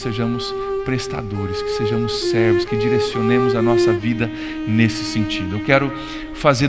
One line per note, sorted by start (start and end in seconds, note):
0.01 1.33 G4
1.33 2.21 G#4
2.21 2.65 F4
2.66 3.10 G#4
3.12 3.57 G4
3.57 3.98 F4
3.98 6.43 D#4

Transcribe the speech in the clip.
sejamos prestadores, que sejamos servos, que direcionemos a nossa vida nesse sentido. Eu quero fazer